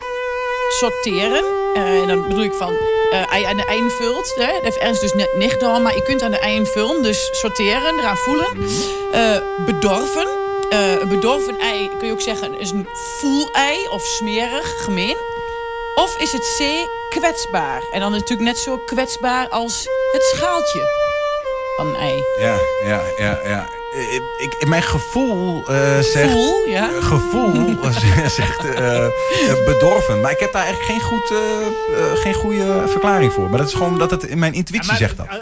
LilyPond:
\new Staff \with { instrumentName = "violin" } { \time 4/4 \tempo 4 = 56 b'4 g'4. a'8 b'4 | c''2. b'4 | g'1 | ais'1~ |
ais'2~ ais'8 c''8 d''4 | c''2 ais'2 | a'4 f'4 ais'4 c''4~ | c''8 ais'4 a'4 g'4 fis'8 | }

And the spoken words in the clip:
Sorteren. Eh, en dan bedoel ik van eh ei aan de eind vult. Hè? Dat heeft dus net niet gedaan. Maar je kunt aan de eind vullen. Dus sorteren, eraan voelen. Eh, bedorven. Een bedorven ei kun je ook zeggen is een voel-ei of smerig, gemeen. Of is het C. kwetsbaar. En dan natuurlijk net zo kwetsbaar als het schaaltje van een ei. Ja, ja, ja, ja. Eh, Ik, mijn gevoel eh, zegt... Voel, ja. eh, gevoel zegt eh, eh, bedorven. Maar ik heb daar eigenlijk geen, goed, eh, eh, geen goede verklaring voor. Maar dat is gewoon dat het in mijn intuïtie Ja, zegt dat.